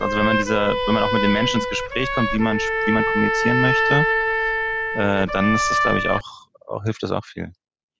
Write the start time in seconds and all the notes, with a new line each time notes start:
0.00 C5
0.45 B4
1.90 C#5
2.38 A4
5.27 D5